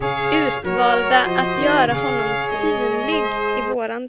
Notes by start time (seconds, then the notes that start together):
0.00 C#3 G#4 C#5 F5
0.63 F#3 F#4 A#4 C#5
1.24 F3 C5 D#5
1.55 D#3
1.87 C#3 G#4 C#5 F5
2.48 G#3 D#5
3.11 C5